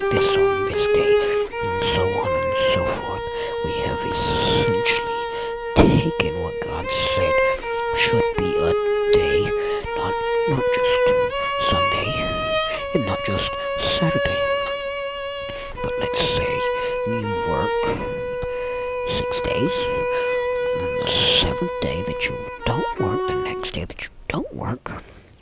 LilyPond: \new Staff \with { instrumentName = "violin" } { \time 4/4 \tempo 4 = 81 g'4 gis'4 ais'4 c''4 | ais'1~ | ais'4~ ais'16 c''4 ais'4 gis'8.~ | gis'4~ gis'16 ais'4 b'4 cis''8.~ |
cis''16 dis''4 cis''2~ cis''8.~ | cis''4~ cis''16 b'2 ais'8.~ | ais'16 b'2.~ b'8.~ | b'2~ b'8 ais'8 fis'4 | }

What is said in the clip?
this on this day, and so on and so forth. We have essentially taken what God said should be a day, not not just Sunday, and not just Saturday. But let's say you work six days, and the seventh day that you don't work, the next day that you don't work,